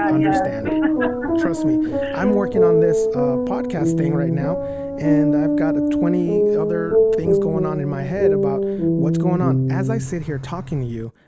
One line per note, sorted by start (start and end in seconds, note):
0.00 0.31 D#4
0.32 0.64 C#4
0.67 0.95 D#4
0.95 1.27 B3
1.27 1.54 E4
1.54 1.85 D#4
1.91 2.21 C#4
2.21 2.53 B3
2.53 3.14 A3
3.14 3.76 B3
3.77 4.39 E3
4.41 5.02 C#4
5.02 6.26 D4
6.26 6.89 G#3
6.90 7.21 A3
7.25 7.51 G3
7.51 8.14 F#3
8.18 8.78 G3
8.78 9.40 E3
9.40 10.02 C3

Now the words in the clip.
God, understand. Yes. Trust me. I'm working on this uh, podcast thing right now, and I've got 20 other things going on in my head about what's going on. As I sit here talking to you,